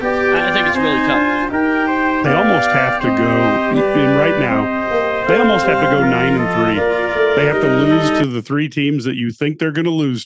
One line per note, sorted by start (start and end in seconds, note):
0.00 0.73 B3
0.00 0.38 G4
0.00 0.75 D5
0.00 0.73 G5
0.40 0.76 F4
0.73 1.10 C4
0.73 1.12 D#4
0.73 1.50 C5
0.73 1.48 G#5
1.11 1.48 D4
1.11 1.48 F4
1.48 2.25 D#4
1.48 5.23 G4
1.48 1.87 A#4
1.48 2.24 G5
1.87 2.24 C5
2.24 3.00 B3
2.24 2.99 D5
2.24 2.99 F5
3.00 3.73 C4
3.00 3.75 C5
3.00 3.73 D#5
3.73 4.47 G3
3.73 4.49 B4
3.73 4.48 D5
4.47 4.85 C4
4.47 5.99 C5
4.47 5.25 D#5
4.90 5.25 A#3
5.23 5.62 A3
5.23 5.98 C4
5.23 6.36 F5
5.62 5.97 G3
5.97 6.72 F3
5.97 7.48 F4
5.97 6.38 A#4
6.36 6.74 A4
6.36 6.73 D#5
6.74 7.13 A#3
6.74 7.87 A#4
6.74 7.49 D5
7.14 7.51 A3
7.49 8.24 G3
7.49 8.24 D#4
7.49 8.24 D#5
7.89 8.24 A4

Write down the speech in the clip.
I think it's really tough. They almost have to go in right now. They almost have to go nine and three. They have to lose to the three teams that you think they're going to lose